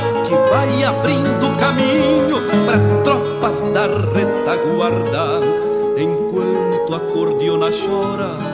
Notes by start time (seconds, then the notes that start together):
0.01 A#4
0.28 C5
0.56 C#5
1.75 C5
2.32 G#4
4.02 A#4
5.17 G#4
6.33 A#4
6.94 G#4
7.79 G4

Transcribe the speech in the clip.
que vai abrindo caminho pras tropas da retaguarda Enquanto a cordiona chora,